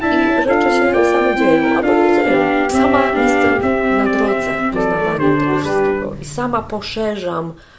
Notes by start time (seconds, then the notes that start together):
0.00 D4 E4 E5 A5
0.26 C#4
0.43 D4 F4 A4
0.49 F5
0.69 C4
0.92 A#3 D5 G5
1.35 C4 E4 C5
1.59 A#4
1.81 D4 F4 A4 F5
2.24 B3 D4 G4
2.69 C4 E5
3.13 B3 D4 F5
3.60 C4 E5
4.05 D5
4.27 E5
4.72 F#3 A4 D5
4.98 A3
5.17 D3 D4 G4 C5
5.42 F#4
5.62 G3 G4 B4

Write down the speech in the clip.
I rzeczy się same dzieją albo nie dzieją. Sama jestem na drodze poznawania tego wszystkiego i sama poszerzam